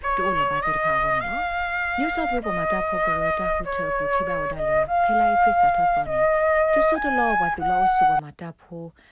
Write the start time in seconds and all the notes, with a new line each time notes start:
0.02 C#5
0.61 D#5
1.20 F5
2.42 D#5
3.64 C#5
4.55 D#5
4.87 F5
6.06 D#5
6.94 G#5
7.59 F#5